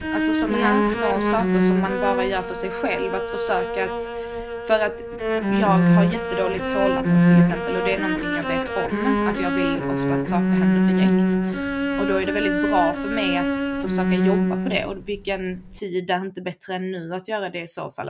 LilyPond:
\new Staff \with { instrumentName = "cello" } { \time 4/4 \tempo 4 = 130 dis'4 gis4 ais8 gis8 fis4 | b4 ais2.~ | ais2.~ ais16 a8 g16~ | g16 f4 ais4 c'4 f8.~ |
f16 ais4 dis'8 d'8 c'8 ais8 gis8.~ | gis16 cis'4 cis4 fis4.~ fis16~ | fis4 cis'4. d'4. | cis'2 fis2 | }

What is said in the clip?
Alltså sådana här Ja. små saker som man bara gör för sig själv. Att försöka att, för att jag har jättedåligt tålamod till exempel och det är någonting jag vet om. Att jag vill ofta att saker händer direkt. Och då är det väldigt bra för mig att försöka jobba på det. Och vilken tid är inte bättre än nu att göra det i så fall.